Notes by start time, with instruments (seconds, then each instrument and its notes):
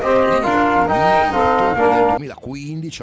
0.00 double bass C4, trombone G4, saxophone C5, flute D#5
0.41 double bass D4, trombone F4, saxophone A#4, flute F5
0.87 trombone D#4, double bass D#4, flute G5
1.31 trombone C4, saxophone A4, flute F5
1.75 double bass A#3, trombone D4, saxophone A#4